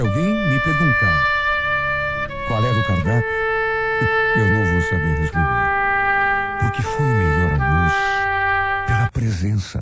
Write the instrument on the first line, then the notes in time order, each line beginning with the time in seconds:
oboe
0.03 D5
2.28 C#5
3.04 A4
5.32 G4
6.83 A4
7.58 G4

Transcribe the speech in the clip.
alguém me perguntar qual era o cardápio, eu não vou saber responder. Porque foi o melhor almoço pela presença